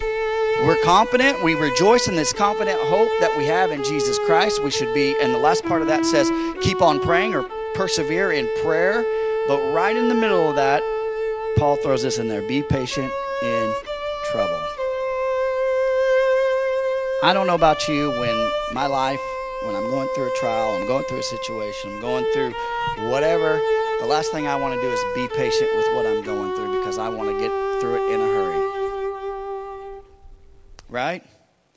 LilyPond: \new Staff \with { instrumentName = "violin" } { \time 4/4 \tempo 4 = 64 a'4 b'4. a'4. | gis'4 a'4 e'4 fis'4 | a'1~ | a'4.~ a'16 cis''4 d''4 c''16~ |
c''2~ c''8. d''4~ d''16 | c''2.~ c''8 a'8 | ais'8 a'4. b'4 a'4 | fis'4 g'2. | }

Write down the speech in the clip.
We're confident. We rejoice in this confident hope that we have in Jesus Christ. We should be, and the last part of that says, keep on praying or persevere in prayer. But right in the middle of that, Paul throws this in there be patient in trouble. I don't know about you when my life, when I'm going through a trial, I'm going through a situation, I'm going through whatever, the last thing I want to do is be patient with what I'm going through because I want to get through it in a hurry right?